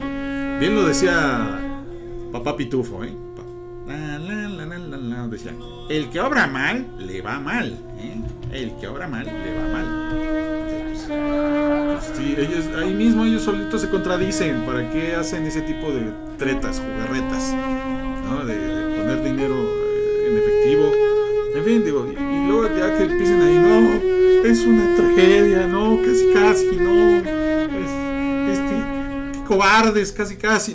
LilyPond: \new Staff \with { instrumentName = "viola" } { \time 4/4 \tempo 4 = 65 cis'2 f'2~ | f'1~ | f'2 dis'2 | d'4 dis'2.~ |
dis'4.~ dis'16 cis'16 c'2 | dis'4 gis'2. | cis'8 dis'8 f'4 fis'8 f'4. | fis'4 f'8 dis'8 cis'2 | }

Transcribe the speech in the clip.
Bien lo decía papá Pitufo, ¿eh? decía, el que obra mal, le va mal, ¿eh? El que obra mal, le va mal. Entonces, pues, pues sí, ellos, ahí mismo ellos solitos se contradicen. ¿Para qué hacen ese tipo de tretas, jugarretas? ¿No? De, poner dinero eh, en efectivo. En fin, digo, y, y, luego ya que empiecen ahí, no, es una tragedia, no, casi casi, no. Es, este, cobardes, casi casi.